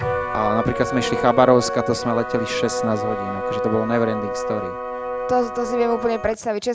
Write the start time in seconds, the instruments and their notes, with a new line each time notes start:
0.00 double bass B3, trombone F#4, horn B4, flute D5
0.65 double bass A#3, horn C#5, flute F#5
1.02 horn B4
1.32 horn C#5
1.97 double bass B3, horn B4, flute D#5